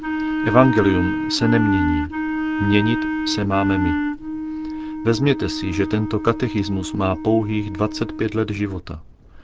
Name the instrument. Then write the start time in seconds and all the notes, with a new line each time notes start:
clarinet
0.00 D#4
1.37 D4
2.09 D#4
3.47 D4
4.15 D#4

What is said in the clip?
Evangelium se nemění, měnit se máme my. Vezměte si, že tento katechismus má pouhých 25 let života.